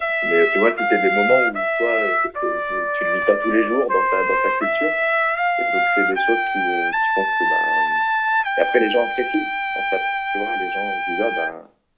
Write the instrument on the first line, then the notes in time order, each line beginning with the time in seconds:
trumpet
0.00 E5
0.77 F5
1.54 E5
2.35 D5
3.88 C5
4.60 E5
5.36 F5
6.15 G5
6.92 A5
8.44 G5